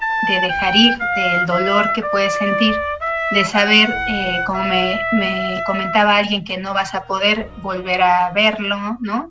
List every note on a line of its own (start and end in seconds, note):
0.00 0.48 A5
0.48 0.98 G5
0.99 1.49 F5
1.50 2.00 E5
2.02 3.00 D5
3.00 3.50 E5
3.52 4.52 F#5
4.52 6.02 E5